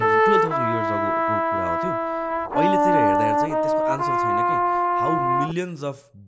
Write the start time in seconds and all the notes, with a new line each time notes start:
0.00 A4
0.50 E4
2.53 D4
3.49 D#4
3.98 F4